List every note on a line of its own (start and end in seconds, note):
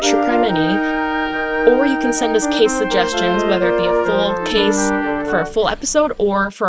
0.00 0.47 D4
0.00 0.24 G4
0.00 2.63 A#4
0.00 0.48 F5
0.26 0.49 F4
0.47 1.30 D#4
0.47 3.11 D#4
0.47 3.09 G5
1.31 2.14 D#3
2.15 2.39 D#4
2.40 2.63 D4
2.63 2.86 C4
2.63 3.82 C5
2.89 3.11 A#3
3.11 3.58 A3
3.11 4.40 F4
3.11 3.35 F5
3.35 3.59 D#5
3.59 4.04 A#3
3.59 4.04 D5
3.82 4.27 A#4
4.04 4.52 F3
4.04 4.52 C5
4.27 4.74 A4
4.40 4.52 D#4
4.53 5.02 G3
4.53 5.49 D4
4.53 5.02 A#4
4.76 5.23 G4
5.02 5.51 D3
5.02 5.49 A4
5.26 5.50 F#4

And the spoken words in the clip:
True Crime TrueCrimeNE, or you can send us case suggestions, whether it be a full case for a full episode or for